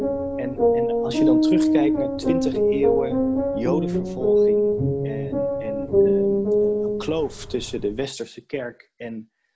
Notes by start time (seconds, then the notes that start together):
0.00 C#4
0.59 A#3
1.13 D#4
1.94 C#4
2.24 C4
2.54 G#3
2.83 A#3
3.10 C4
3.35 C#4
3.65 F3
3.92 F#3
4.21 G#3
4.79 C#3
5.31 C#4
5.91 G3
6.44 G#3